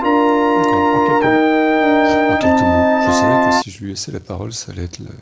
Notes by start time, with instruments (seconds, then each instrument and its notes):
0.00 tuba D4, trombone F4, horn A#4, trumpet A#5
1.21 tuba D#4, trombone D#4, trumpet G5
1.80 tuba D4
2.40 tuba C4, horn D#5, trumpet A5
3.06 trombone F4